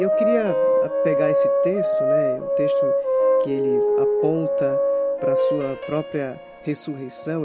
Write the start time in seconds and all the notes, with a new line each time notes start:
0.00 D#5
0.46 C5
0.87 C#5
1.73 D#5
2.38 C#5
3.03 C5
3.46 G#4
4.34 C#5
5.19 C5